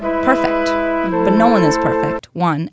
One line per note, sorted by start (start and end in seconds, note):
0.00 1.09 G#3
0.00 2.19 E4
0.00 1.11 B4
0.00 1.09 E5
1.11 2.19 A3
1.11 2.19 A4
1.11 2.19 C5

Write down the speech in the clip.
perfect. But no one is perfect, one.